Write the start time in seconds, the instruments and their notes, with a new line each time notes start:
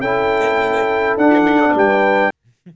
0.00 tuba C#4, trombone E4, horn A4, trumpet G5
1.16 tuba D4, trombone D4, trumpet F#5
1.74 tuba G3, horn B4, trumpet G5